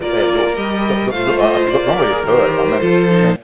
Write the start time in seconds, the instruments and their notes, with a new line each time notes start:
0.00 cello A#3, viola F4, violin A#4 D5
0.55 cello G3, viola G4, violin D#5
1.10 cello A3, viola F4, violin C5 F5
1.39 violin D#5
1.69 cello A#3, violin D5
1.96 viola G4, violin A#4
2.10 viola G#4
2.23 cello D#3, viola G4, violin C5
2.79 cello F3, viola F4, violin A4
3.09 viola D#4